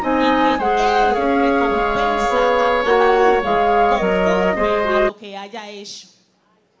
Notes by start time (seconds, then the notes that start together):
0.00 C4 D#4 D#5 G#5
0.58 G#3 G#4 C5 F#5
1.13 C#4 C#5 F5
1.70 G#3
2.29 B3
2.84 A#3 F#4 F#5
3.43 G#3 G#4 F5
3.97 F#3 A#4 D#5
4.55 G#3 G#4 C5
4.84 F#4